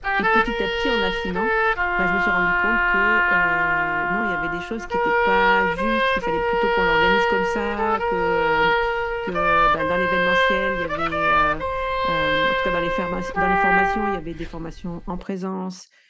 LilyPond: \new Staff \with { instrumentName = "oboe" } { \time 4/4 \tempo 4 = 135 g'8 a'8 ais'2 a'4 | f'1~ | f'2. ais'4~ | ais'4 c''4 ais'2~ |
ais'4. a'8 ais'2~ | ais'4 d''4 c''2~ | c''8 d''16 e''16 d''4 c''2~ | c''2 g'2 | }